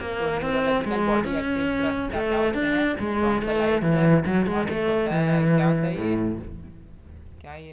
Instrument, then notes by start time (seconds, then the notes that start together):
cello
0.00 A#3
0.41 C4
0.84 G#3
1.24 C#4
2.13 A3
2.53 D4
2.99 G#3
3.41 A3
3.82 E3
4.25 F#3
4.46 G#3
4.69 A3
5.10 E3
5.96 A2